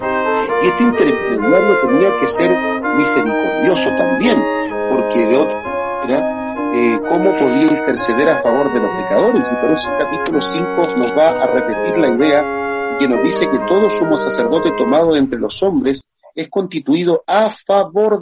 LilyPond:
<<
  \new Staff \with { instrumentName = "trumpet" } { \time 4/4 \tempo 4 = 128 c''4 d''4 dis''4 f''4 | d''4 dis''4 f''4 g''4 | gis''4 ais''4 gis''2~ | gis''2. fis''4~ |
fis''4 gis''4 ais''2 | gis''2 fis''2~ | fis''4 gis''8 fis''8 f''2 | dis''8 cis''8 c''4 ais'4 c''4 | }
  \new Staff \with { instrumentName = "horn" } { \time 4/4 g'8 a'8 ais'2 c''4~ | c''8 ais'4 a'8 ais'2 | c''4 cis''4 c''2 | cis''4 dis''4 ais'2~ |
ais'4 cis''4. b'8 cis''8 ais'8 | dis''4 cis''8 gis'8 ais'2 | b'4 c''4 gis'2 | ais'4 gis'4 ais'4. gis'8 | }
  \new Staff \with { instrumentName = "trombone" } { \time 4/4 dis'4 f'4 g'4 f'4~ | f'4 dis'4 f'4 dis'4~ | dis'4 gis'4 dis'2 | f'4 dis'4 f'4 dis'4~ |
dis'4 f'4 fis'2~ | fis'4 f'4 cis'2 | dis'2 cis'2 | dis'1 | }
  \new Staff \with { instrumentName = "tuba" } { \time 4/4 c'4 ais4 a8 g8 a4 | ais4 c'4 d'4 dis'4 | c'4 dis'4 gis2 | cis'4 c'4 d'4 dis'4~ |
dis'4 cis'8 b8 ais8 gis8 fis4 | b4 cis'4 fis2 | b8 ais8 gis4 cis'2 | g4 gis4 g4 gis4 | }
>>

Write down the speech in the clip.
Y este intermediario tenía que ser misericordioso también, porque de otra manera, eh, ¿cómo podía interceder a favor de los pecadores? Y por eso el capítulo 5 nos va a repetir la idea que nos dice que todo sumo sacerdote tomado entre los hombres es constituido a favor